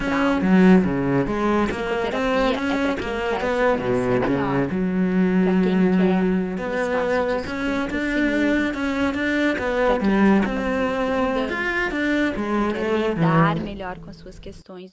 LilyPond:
\new Staff \with { instrumentName = "cello" } { \time 4/4 \tempo 4 = 141 cis'4 fis4 cis4 gis4 | ais4 c'4 cis'4 ais4 | b4 b,4 cis4 fis4~ | fis2.~ fis8 b8~ |
b4. cis'4 d'4.~ | d'8 cis'4 d'4 b4 g8~ | g8 c'2~ c'8 f'4 | d'4 gis4 a4 e4 | }